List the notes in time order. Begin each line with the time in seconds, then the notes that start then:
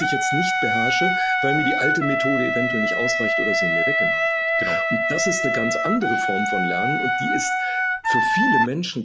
0.00 F#5
2.00 E5
6.00 F#5
8.03 A5